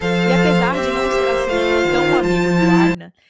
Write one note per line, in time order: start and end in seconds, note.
0.00 0.74 F3
0.00 0.72 A4
0.00 2.95 C5
0.00 0.72 F5
0.72 1.11 C4
0.72 1.48 G4
0.72 1.46 E5
1.12 1.48 A#3
1.48 1.84 A3
1.48 2.58 F4
1.48 2.22 F5
1.84 2.21 D#3
2.22 2.95 F3
2.22 2.95 A5
2.58 2.95 E4